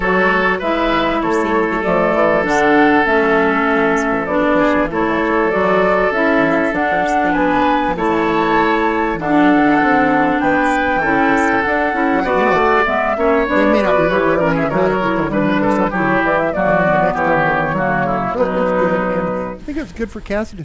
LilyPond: <<
  \new Staff \with { instrumentName = "flute" } { \time 4/4 \tempo 4 = 98 cis''4 e''4 cis''4 d''4 | fis''4 e''2 d''4 | cis''4 d''4 e''4 fis''4 | gis''4 a''2 fis''4~ |
fis''4 g''2 fis''4~ | fis''4 e''4 d''4 cis''8 d''16 e''16 | cis''4 b'4 cis''8 d''16 e''16 d''4 | cis''2 b'2 | }
  \new Staff \with { instrumentName = "oboe" } { \time 4/4 a'4 b'4 a'2~ | a'2.~ a'8 gis'8 | a'1 | b'4 cis''2 a'4~ |
a'4 b'4 a'2 | d''4. cis''4 b'4 ais'16 gis'16 | ais'4 b'8 a'8 g'4 fis'4 | g'4 fis'8 e'8 dis'2 | }
  \new Staff \with { instrumentName = "clarinet" } { \time 4/4 fis'4 e'2 a4 | d'4 cis'2 d'4 | e'4 fis'4 e'4 d'4~ | d'4 e'2 d'4~ |
d'2 e'4 d'8 e'8 | fis'4 b8 cis'8 d'8 fis'8 g'8 cis'8 | fis'8 e'8 d'4 e'4 ais8 b8~ | b4 ais4 fis2 | }
  \new Staff \with { instrumentName = "bassoon" } { \time 4/4 fis4 gis4 a4 f8 e8 | d4 a2 b4 | a4 fis4 cis'4 d'4 | b4 a2 d'4 |
c'4 b4 cis'4 d'8 cis'8 | b8 a8 gis8 ais8 b4 e4 | fis4 g4 fis8 e8 fis4 | e4 fis4 b,2 | }
>>